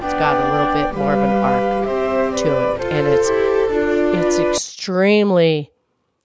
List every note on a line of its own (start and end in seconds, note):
0.00 0.92 B3
0.00 0.91 D4
0.00 0.93 D5
0.00 0.92 G5
0.91 1.85 G3
0.91 2.76 G4
0.91 1.85 B4
0.91 1.84 F5
1.84 2.77 C4
1.84 2.32 C5
1.84 2.30 E5
2.31 2.78 B4
2.31 2.77 D5
2.77 3.24 F4
2.77 3.23 A4
2.77 4.16 A4
2.77 3.70 C5
3.23 3.68 E4
3.23 3.70 G4
3.68 4.58 D4
3.68 4.58 F4
3.68 4.58 D5
4.16 4.58 B4